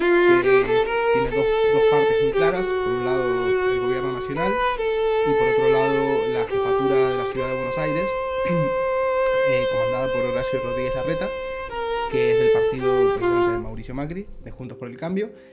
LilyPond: \new Staff \with { instrumentName = "violin" } { \time 4/4 \tempo 4 = 141 f'4 g'8 a'8 ais'4 a'4~ | a'4. g'8 fis'2~ | fis'2~ fis'16 b'4 a'8.~ | a'2.~ a'16 g'8.~ |
g'4~ g'16 c''2~ c''8.~ | c''1~ | c''2.~ c''8 ais'8~ | ais'8 a'4. g'4 f'4 | }